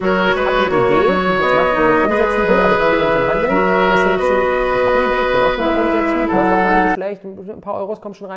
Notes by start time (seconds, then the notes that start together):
0.00 F#3 F#4 A#4 C#5
0.35 G#3 B4
0.69 A#3 C#5
1.07 F#3
1.39 B3 D#5
1.72 A#3 D#4
2.07 G#3 G#4 B4
2.47 F#3
2.78 E3 E5
3.48 F#3 F#4 A#4
4.17 B3 B4 D#5
5.58 G#3 E4 E5
6.27 F#3 A4 F#5
6.63 D#4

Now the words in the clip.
ich habe eine Idee, die ich jetzt mache, die ich jetzt umsetzen will, aber ich bin noch nicht im Handeln, bis hin zu, ich habe eine Idee, ich bin auch schon am Umsetzen, läuft auch gar nicht so schlecht, ein paar Euros kommen schon rein,